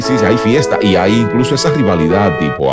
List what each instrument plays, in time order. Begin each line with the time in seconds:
0.00 tuba A3, trombone C#4, horn E4, trumpet A4
0.52 tuba G#3, trombone B3, trumpet B4
0.77 horn F#4
1.04 tuba E3, trombone E4, horn G#4
1.56 tuba A3, horn A4, trumpet C#5
2.08 tuba G#3, trombone F#4, trumpet D#5
2.34 tuba F#3